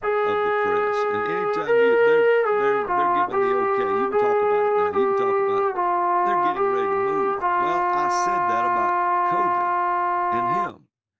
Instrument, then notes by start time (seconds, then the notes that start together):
trombone
0.02 G#4
1.66 A#4
2.45 G#4
2.87 F4
3.32 G4
4.11 G#4
4.92 G4
5.75 F4
6.55 G4
7.40 F4